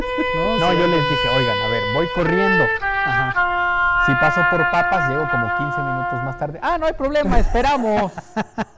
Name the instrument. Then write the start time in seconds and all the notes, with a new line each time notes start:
oboe
0.00 B4
2.24 A4
2.80 G4
3.34 F4